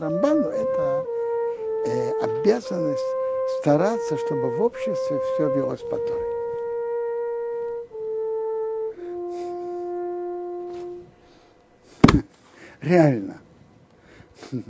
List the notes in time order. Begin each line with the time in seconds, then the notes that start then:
0.00 D5
0.52 C5
1.04 A#4
1.56 A4
2.62 C5
3.66 A#4
4.71 C5
5.78 A#4
7.90 A4
8.97 F4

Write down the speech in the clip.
Рамбану это обязанность стараться, чтобы в обществе все велось по Торе. Реально.